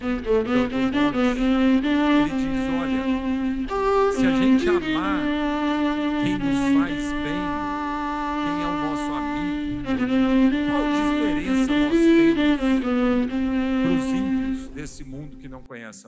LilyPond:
\new Staff \with { instrumentName = "viola" } { \time 4/4 \tempo 4 = 131 b8 a8 b8 c'8 d'8 b8 c'4 | d'4 c'2. | g'4 c'4 f'8 dis'8 d'4~ | d'2 cis'4 d'4~ |
d'1~ | d'4. c'16 b16 c'4 d'4~ | d'4 c'8 d'8 e'4 d'8 c'8 | b4 c'2. | }